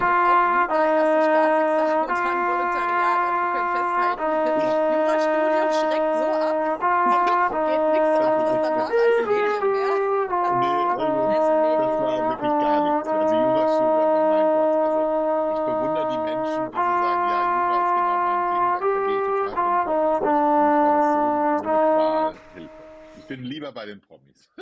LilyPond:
\new Staff \with { instrumentName = "trombone" } { \time 4/4 \tempo 4 = 86 f'4 dis'2 f'4~ | f'2 dis'2~ | dis'4.~ dis'16 f'4 dis'4~ dis'16~ | dis'8. ais'8 gis'8 g'4 f'4 dis'16~ |
dis'4.~ dis'16 d'4 dis'4~ dis'16~ | dis'1 | f'2. g'4 | f'8 dis'8 d'2 dis'4 | }